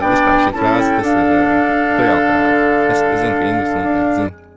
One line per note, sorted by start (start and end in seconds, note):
0.00 0.52 B3
0.00 0.50 D4
0.00 0.51 D5
0.00 0.50 G5
0.51 1.01 C#4
0.51 1.03 E4
0.51 4.29 A4
0.51 0.77 A5
0.79 1.03 G5
1.01 2.02 D4
1.01 4.29 D4
1.01 4.29 F5
2.04 3.80 D3
3.83 4.29 D4